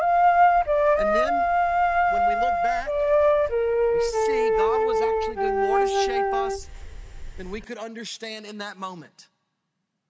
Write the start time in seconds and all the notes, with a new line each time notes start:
0.00 F5
0.66 D5
0.95 D#5
1.25 F5
2.85 D5
3.49 A#4
4.12 A4
5.35 G4